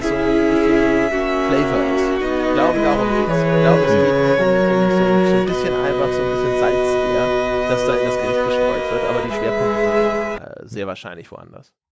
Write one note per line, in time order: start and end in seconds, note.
0.00 1.11 C#4
0.00 1.11 E4
0.00 1.11 G#4
0.00 2.18 E5
1.11 2.21 A#3
1.11 2.20 C#4
1.11 2.75 F#4
2.20 2.74 B3
2.20 2.71 D#4
2.20 3.29 D#5
2.71 3.27 G#3
2.71 2.99 E4
2.71 4.38 B4
3.06 3.27 F#4
3.27 3.82 E3
3.27 4.37 G#4
3.27 5.46 C#5
3.86 4.37 C#3
4.37 5.46 F#3
4.37 9.29 F#4
4.37 5.47 A#4
5.46 8.19 B2
5.46 10.38 B4
5.46 9.28 D#5
8.19 8.74 B3
8.75 9.27 A#3
9.27 10.37 G#3
9.27 10.38 G#4
9.27 10.38 E5